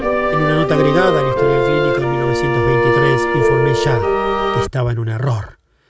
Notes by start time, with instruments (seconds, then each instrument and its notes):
0.00 tuba B3, viola G4, saxophone D5, oboe D5
0.67 tuba C4, saxophone C5, oboe D#5
1.01 tuba A#3
1.35 tuba A3, viola F4, oboe F5
2.00 tuba A#3, saxophone A#4, oboe D5
3.37 tuba A3
4.01 tuba G3, viola G4, oboe D#5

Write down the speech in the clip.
En una nota agregada al historial clínico en 1923 informé ya que estaba en un error.